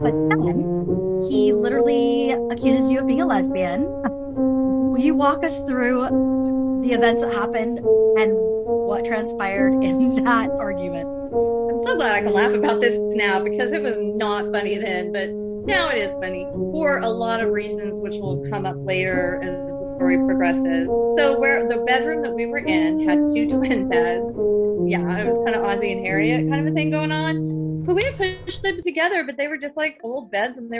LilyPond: \new Staff \with { instrumentName = "tuba" } { \time 4/4 \tempo 4 = 69 dis8 f8 fis8 gis8 ais4 c'4 | cis'4 c'4 cis'4 c'4 | ais4 a4 ais4 c'4 | cis'4 ais4 gis2~ |
gis2 cis'4 fis4 | gis4 cis4 cis'4 c'4 | ais2 dis'8 d'8 c'8 ais8 | gis8 f8 ais4 dis2 | }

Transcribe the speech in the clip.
But then he literally accuses you of being a lesbian. Mhm. Will you walk us through the events that happened and what transpired in that argument? I'm so glad I can laugh about this now because it was not funny then, but now it is funny for a lot of reasons, which will come up later as the story progresses. So, where the bedroom that we were in had two twin beds. Yeah, it was kind of Ozzie and Harriet kind of a thing going on. But we had pushed them together, but they were just like old beds and they